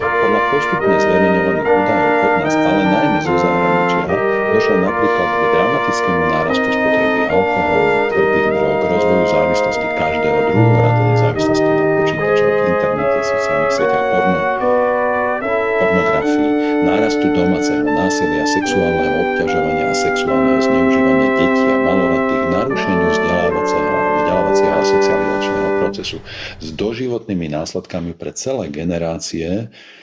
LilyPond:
<<
  \new Staff \with { instrumentName = "trumpet" } { \time 4/4 \tempo 4 = 74 d''4 dis''4 f''4 g''4 | f''4 dis''4 d''2 | dis''4 f''4 dis''8 f''4.~ | f''2 dis''2 |
e''4 fis''4 d''4 e''4 | fis''2 a''4 g''4 | f''4 e''2. | d''4 c''4 b'2 | }
  \new Staff \with { instrumentName = "horn" } { \time 4/4 ais'1 | a'4 ais'2.~ | ais'8 a'8 ais'2 c''4 | ais'4. gis'8 g'4 c''4 |
cis''2 b'4 a'4~ | a'2. g'4~ | g'1 | a'2 g'2 | }
  \new Staff \with { instrumentName = "trombone" } { \time 4/4 f'4 dis'4 d'4 dis'8 d'8 | c'4 g'4 f'2 | dis'4 d'4 dis'2~ | dis'4 d'4 dis'4 gis'4~ |
gis'4 fis'2 e'4 | d'1~ | d'4 c'2. | a4 d'2. | }
  \new Staff \with { instrumentName = "tuba" } { \time 4/4 ais4 g4 ais4 dis4 | f4 g8 a8 ais2 | c'4 ais8 gis8 g4 gis4 | ais4 ais,4 dis4 gis4 |
cis'4 ais4 b4 cis'4 | d'2. b4~ | b4 c'2. | fis2 g2 | }
>>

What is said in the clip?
Podľa postupne zverejňovaných údajov od nás, ale najmä zo zahraničia, došlo napríklad k dramatickému nárastu spotreby alkoholu, tvrdých drog, rozvoju závislosti každého druhu, vrátane závislosti na počítačoch, internete, sociálnych sieťach, porno, pornografii, nárastu domáceho násilia, sexuálneho obťažovania a sexuálneho zneužívania detí a maloletých, narušeniu vzdelávacieho, vzdelávacieho a socializačného procesu s doživotnými následkami pre celé generácie